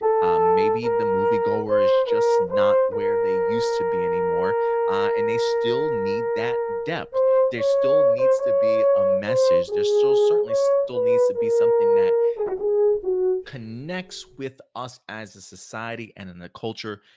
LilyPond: \new Staff \with { instrumentName = "horn" } { \time 4/4 \tempo 4 = 143 a'2 ais'2 | c''4 ais'4 c''4 ais'4~ | ais'1~ | ais'1~ |
ais'4 c''4 cis''4. c''8 | cis''2 c''4 gis'4~ | gis'4 cis''4 b'4 ais'4~ | ais'4. gis'16 fis'16 gis'4 fis'4 | }